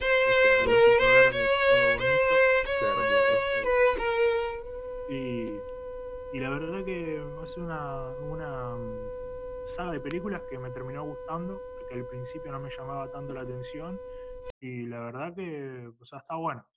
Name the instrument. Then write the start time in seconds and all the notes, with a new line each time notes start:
violin
0.00 C5
0.66 A#4
0.98 C5
1.31 C#5
1.99 C5
2.65 C#5
3.63 B4
3.98 A#4
4.62 B4